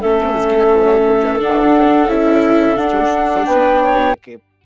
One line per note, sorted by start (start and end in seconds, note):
0.00 1.41 A3
0.00 1.39 C#4
0.00 3.45 A4
0.00 1.39 E5
1.39 2.08 D4
1.39 2.07 D4
1.39 2.08 F#5
2.07 2.76 C#4
2.07 2.76 E4
2.07 2.77 E5
2.76 4.14 D4
2.76 3.46 D4
2.76 3.45 F#5
3.45 4.14 B3
3.45 3.80 B4
3.45 4.14 G5
3.81 4.14 C#5